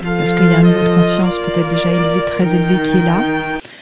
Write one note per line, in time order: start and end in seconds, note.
0.00 1.20 F3
0.00 2.42 F4
0.00 1.19 A4
0.00 0.63 F5
0.63 1.23 D#5
1.19 2.40 A#3
1.19 3.59 A#4
1.19 2.43 D5
2.41 3.60 D#3
2.41 3.60 D#4
2.41 3.60 G5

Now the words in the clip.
Parce qu'il y a un niveau de conscience peut-être déjà élevé très élevé qui est là